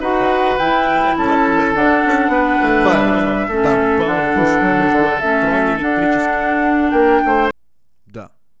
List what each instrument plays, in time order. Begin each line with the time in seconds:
0.00 bassoon D#4, clarinet F#4, oboe B4, flute F#5
0.58 bassoon E4, clarinet E4, flute G5
1.17 bassoon C#4, oboe A4, flute A5
1.74 bassoon D4, clarinet D4, flute F#5
2.05 bassoon C#4
2.28 bassoon B3, oboe B4
2.61 bassoon A3
2.87 bassoon G3, flute E5
3.48 bassoon A3, clarinet C#4, oboe A4
4.04 bassoon D3, clarinet D4, flute F#5
4.34 bassoon E3
4.60 bassoon F#3
4.92 bassoon D3
5.19 bassoon A3, clarinet C#4, flute E5
5.79 clarinet D4, bassoon D4, flute F#5
6.90 bassoon A#3, oboe A#4, flute G5
7.25 bassoon A3, oboe C5